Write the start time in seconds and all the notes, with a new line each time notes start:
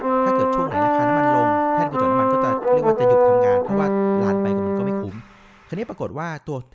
0.00 C4
0.71 D4
1.91 C4
2.63 B3
2.81 A3
2.95 B3
3.68 G3